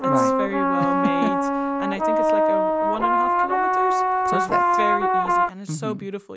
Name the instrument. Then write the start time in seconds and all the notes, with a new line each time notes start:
trombone
0.00 C4
0.50 C#4
1.99 D#4
3.00 F4
3.49 F#4
4.51 F4
5.00 F#4
5.26 F4